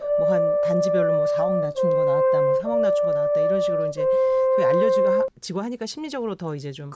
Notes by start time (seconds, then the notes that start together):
0.00 D5
1.75 C5
2.64 D5
3.96 C5